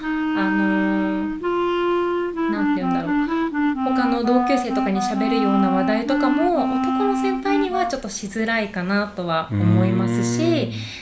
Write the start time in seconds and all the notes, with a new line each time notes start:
0.00 D#4
1.40 F4
2.33 E4
2.55 D4
2.79 C4
3.03 D4
3.26 E4
3.50 D4
3.73 C4
4.20 B3
4.66 C4
4.91 B3
5.12 C4
6.04 D4
6.53 C4
7.43 D4
7.68 A#3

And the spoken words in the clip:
あのーなんて言うんだろう。他の同級生とかに喋るような話題とかも男の先輩にはちょっとしづらいかなとは思いますし